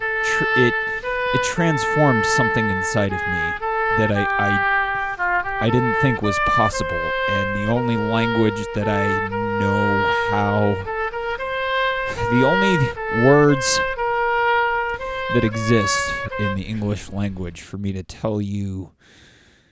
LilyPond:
\new Staff \with { instrumentName = "oboe" } { \time 4/4 \tempo 4 = 116 a'2 b'4 a'4~ | a'2 gis'4 a'4 | g'2 f'8 g'8 a'4 | d''4 c''2 ais'4~ |
ais'4 a'4 ais'2~ | ais'4 a'8 ais'8 c''4. ais'8~ | ais'4 a'4 c''4 ais'4~ | ais'4 c''4 cis''4. c''8 | }